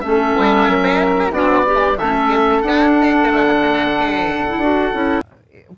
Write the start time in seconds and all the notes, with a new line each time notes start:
0.00 A3 C#4 A4 E5
0.38 G3
0.67 F#3 A#4
1.30 B3 D4 F#4 D5
1.65 D4 G4
1.97 A3 C#4 A4 E5
2.62 D4 F#5
3.32 D3
4.47 E4
4.57 D4 F#4
4.93 C#4 E4